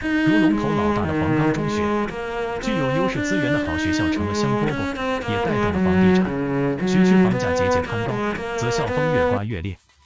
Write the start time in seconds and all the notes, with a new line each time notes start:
0.01 D#4
0.51 G#3
1.03 D#3
1.56 G#3
2.09 A#3
2.62 C4
3.14 D4
3.65 D#4
4.15 G#3
4.70 C#4
4.95 C4
5.22 A#3
5.48 G#3
5.73 F#3
6.25 C#3
6.81 F#3
7.32 B3
7.85 A#3
8.09 G#3
8.35 A#3
8.88 B3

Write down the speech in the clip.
如龙头老大的黄冈中学，具有优势资源的好学校成了香饽饽，也带动了房地产，学区房价节节攀高，则校风越刮越烈。